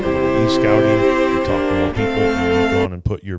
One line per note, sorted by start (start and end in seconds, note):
0.00 0.96 C3
0.00 1.46 E4
0.00 1.92 G4
0.00 1.90 C5
0.96 1.44 C4
1.44 1.92 A#3
1.44 1.94 D4
1.94 2.86 A3
1.94 2.86 C4
1.94 2.86 A4
1.94 2.86 F5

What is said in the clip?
a little e scouting, you've talked to more people, and you've gone and put your